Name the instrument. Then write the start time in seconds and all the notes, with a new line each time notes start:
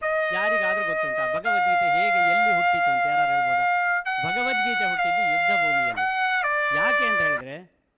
trumpet
0.01 D#5
1.44 F5
4.05 F#5
4.97 F5
5.96 F#5
6.43 D5